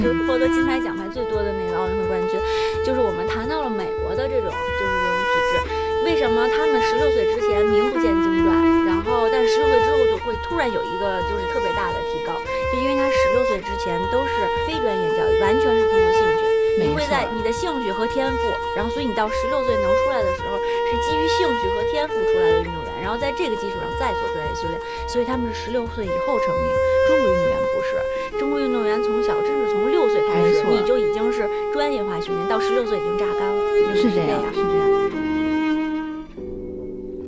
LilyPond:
\new Staff \with { instrumentName = "violin" } { \time 4/4 \tempo 4 = 53 e'4 a'2. | b'4 a'4. gis'8 e'4 | a'4 ais'2 c''4 | ais'4 a'2 ais'4~ |
ais'4 c''4 ais'4. a'8 | ais'2. c''4~ | c''4 gis'2.~ | gis'8 g'8 gis'4. g'8 dis'4 | }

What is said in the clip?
就是获得金牌奖牌最多的那个奥运会冠军。就是我们谈到了美国的这种就是游泳体制，为什么他们十六岁之前名不见经传，然后但是十六岁之后就会突然有一个就是特别大的提高，就因为他十六岁之前都是非专业教育，完全是通过兴趣，你会在你的兴趣和天赋，然后所以你到十六岁能出来的时候是基于兴趣和天赋出来的运动员，然后在这个基础上再做专业训练，所以他们是十六岁以后成名。中国运动员不是，中国运动员从小甚至从六岁开始，你就已经是专业化训练，到十六岁已经榨干了，就是这这样，是这样。